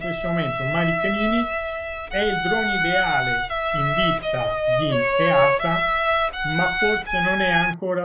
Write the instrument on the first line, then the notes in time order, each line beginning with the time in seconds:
violin
0.00 E5
2.10 F#5
3.49 E5
4.22 D#5
4.91 C#5
5.59 E5
6.32 F#5
7.06 G#5